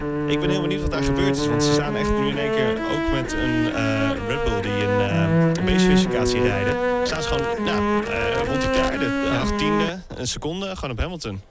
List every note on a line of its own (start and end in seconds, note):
0.00 0.92 D3
0.93 1.37 C#3
1.37 1.84 D3
1.85 2.32 G#3
2.34 2.77 A3
2.77 3.24 E4
3.27 3.72 D#4
3.72 4.17 C#4
4.17 4.63 A#3
4.65 5.10 B3
5.10 5.56 E3
5.59 6.05 F#3
6.05 6.51 B2
6.51 7.09 B3
7.11 7.57 A#3
7.57 8.03 G#3
8.03 8.46 A#3
8.46 8.93 C4
8.94 9.41 C#4
9.41 9.87 G#3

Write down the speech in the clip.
ik ben heel benieuwd wat daar gebeurd is. Want ze staan echt nu in één keer ook met een uh, Red Bull die een, uh, een base-verificatie rijden. Staan ze gewoon ja, uh, rond die tijden. Ja. Achttiende, een seconde, gewoon op Hamilton.